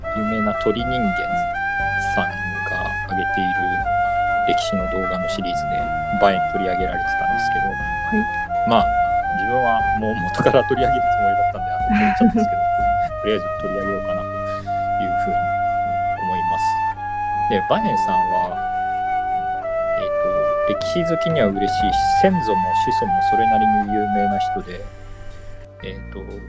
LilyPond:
\new Staff \with { instrumentName = "flute" } { \time 4/4 \tempo 4 = 78 e''4 f''4 g''4 gis''4 | g''4 f''4 e''4 f''4~ | f''4 g''4 gis''4 f''4 | g''4 gis''4 f''4 fis''4 |
f''4 dis''2 f''4~ | f''4 a''4 gis''4 a''4 | fis''4. e''8 d''4 e''4 | fis''8 g''8 a''4 g''4 fis''4 | }